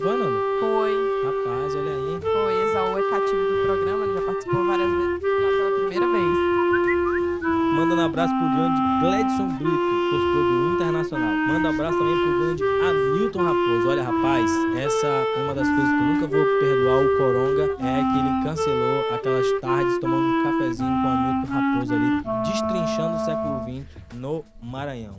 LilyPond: \new Staff \with { instrumentName = "clarinet" } { \time 4/4 \tempo 4 = 81 g'2. a'4 | g'2 f'4 g'4 | f'2 e'4 c'4~ | c'4 f'2 dis'4 |
f'4 g'4 f'4 e'4 | a'4 d'4 g'2 | c'4 a'4 g'8 f'8 e'4 | c'4 cis'8 d'8 a2 | }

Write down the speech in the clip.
foi, Ananda? Foi, Rapaz, olha aí. foi. Exaú é cativo do programa, né? já participou várias vezes lá pela primeira vez. Mandando abraço pro grande Gledson Brito, torcedor do Internacional. Manda abraço também pro grande Hamilton Raposo. Olha, rapaz, essa uma das coisas que eu nunca vou perdoar o Coronga é que ele cancelou aquelas tardes tomando um cafezinho com Hamilton Raposo ali, destrinchando o século XX no Maranhão.